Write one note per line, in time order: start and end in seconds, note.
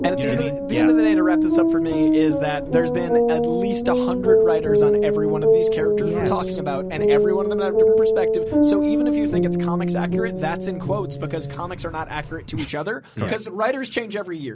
0.00 0.73 C#4
0.73 1.49 D#4
1.49 1.88 E4
1.90 2.28 D#4
2.28 2.67 C#4
2.71 3.07 B3
3.07 3.84 A#3
3.84 4.23 B3
4.24 4.63 A3
4.64 5.41 G#3
5.41 5.78 A3
5.78 6.17 G#3
6.18 6.96 F#3
6.96 7.72 G#3
7.72 8.50 A3
8.51 9.29 D4
9.31 10.09 F3
10.11 10.85 F#3
10.85 11.63 C#3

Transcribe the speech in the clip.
And at You the, end, I of, mean? the Yeah. end of the day, to wrap this up for me, is that there's been at least a hundred writers on every one of these characters' Yes. Yes. talking about, and every one of them have a different perspective. So even if you think it's comics accurate, that's in quotes because comics are not accurate to each other because writers change every year.